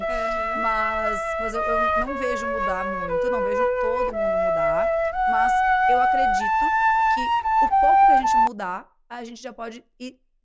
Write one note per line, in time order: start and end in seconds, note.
0.00 1.53 E5
1.53 2.04 D#5
2.06 3.08 C#5
3.08 4.10 B4
4.12 5.12 E5
5.12 6.39 F#5
6.39 7.15 A5
7.15 7.41 A#5
7.43 7.69 A5
7.69 8.21 G5
8.22 8.47 A5